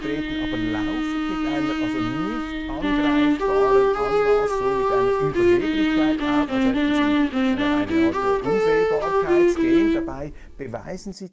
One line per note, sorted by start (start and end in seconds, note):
0.00 2.80 D#4
2.81 3.37 D4
3.39 3.94 G4
3.94 4.48 G#4
4.48 5.32 G4
5.34 5.60 F4
5.60 6.16 D#4
6.19 6.47 D4
6.48 6.73 C4
6.73 7.29 D4
7.32 7.57 C4
7.57 7.85 D4
7.89 8.13 E4
8.13 8.41 G4
8.44 9.00 A4
9.01 9.27 G4
9.27 9.55 F4
9.56 10.12 E4